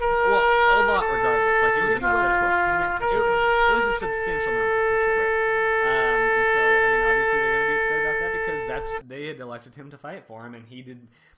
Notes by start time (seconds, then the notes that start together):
0.00 A#4
1.00 A4
2.00 F4
3.00 A#4
4.00 A4